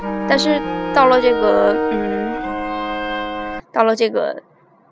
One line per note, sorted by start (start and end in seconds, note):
0.00 0.60 G3
0.00 3.60 D#4
0.00 2.40 A#4
0.00 1.23 G#5
0.61 1.19 F3
1.19 2.39 D#3
1.19 3.60 F#5
2.42 3.60 G#3
2.42 3.60 C5